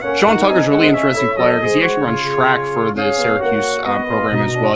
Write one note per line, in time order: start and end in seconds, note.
0.00 0.26 A#3
0.00 0.25 C#4
0.00 0.23 C#5
0.00 0.46 F#5
0.26 0.48 D#4
0.26 0.48 F#4
0.26 0.48 A#4
0.46 0.69 C4
0.46 0.70 D#4
0.46 1.13 D#5
0.46 0.68 G#5
0.69 0.91 G#3
0.69 0.79 C#4
0.69 0.93 F#5
0.79 0.90 C4
0.93 1.13 C#4
0.93 1.37 E5
1.13 1.36 A3
1.13 1.36 E4
1.13 1.59 C#5
1.37 1.59 F#3
1.37 1.61 A4
1.37 1.81 D#5
1.61 2.04 G#3
1.61 1.82 G#4
1.61 2.06 C5
1.81 2.04 F#4
1.81 2.94 C#5
2.04 2.94 C#3
2.04 2.96 F4
2.04 2.94 G#4
2.94 3.17 C#4
2.94 3.39 G#4
2.94 3.84 C#5
2.94 3.41 F5
3.17 3.39 B3
3.39 3.84 A#3
3.39 4.06 F#4
3.39 3.84 F#5
3.84 4.30 B3
3.84 4.31 B4
3.84 4.74 D#5
4.09 4.32 F4
4.31 4.74 B2
4.31 4.54 D#4
4.31 4.74 F#4
4.54 4.74 D4